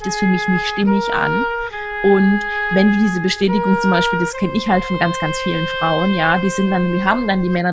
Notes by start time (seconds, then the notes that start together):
0.00 G#4
0.85 A#4
1.70 G#4
3.47 A#4
4.33 C5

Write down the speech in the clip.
das für mich nicht stimmig an. Und wenn du diese Bestätigung zum Beispiel, das kenne ich halt von ganz, ganz vielen Frauen, ja, die sind dann, die haben dann die Männer